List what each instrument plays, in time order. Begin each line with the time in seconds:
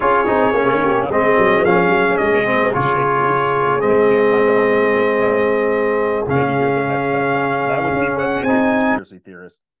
0.00 tuba C#4, trombone F4, horn G#4, trumpet C#5
0.26 tuba C4, trombone D#4
0.53 tuba A#3, trombone C#4
0.81 horn G4
1.08 tuba G#3, trombone C4, horn G#4, trumpet D#5
1.38 tuba F#3
1.64 tuba F3, trombone C#4, trumpet F5
1.89 tuba F#3
2.17 tuba G#3, trumpet D#5
2.44 trombone C4
2.73 tuba C#3, trombone F4, trumpet C#5
3.80 tuba G#3, trombone C4, trumpet D#5
6.27 tuba C#3, trombone C#4, trumpet F5
7.92 tuba C#4
8.18 trumpet F#5
8.42 tuba C4, trombone D#4, trumpet G#5